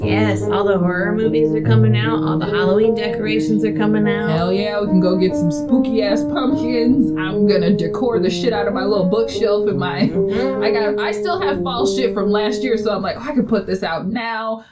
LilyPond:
\new Staff \with { instrumentName = "tuba" } { \time 4/4 \tempo 4 = 148 gis,4 gis8 g8 f4 dis4 | ais,4 dis4 gis4 ais4 | dis2 ais2 | dis'4 d'4 c'4 d'4 |
dis'4 dis4 gis2 | f4 ais8 c'8 cis'4 gis4 | cis4 g4 gis2 | g8 f8 g4 gis2 | }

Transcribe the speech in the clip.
Yes, all the horror movies are coming out. All the Halloween decorations are coming out. Hell yeah, we can go get some spooky ass pumpkins. I'm gonna decor the shit out of my little bookshelf in my. Mhm. I got. I still have fall shit from last year, so I'm like, oh, I can put this out now.